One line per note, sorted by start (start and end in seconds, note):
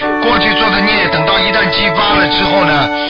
0.00 1.03 D4
0.00 1.04 F#4
0.00 3.08 A4
0.00 1.01 D5
1.03 2.07 C#4
1.03 2.06 E4
1.03 2.07 E5
2.06 3.08 D4
2.06 3.08 F#5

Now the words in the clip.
过去做的孽，等到一旦激发了之后呢，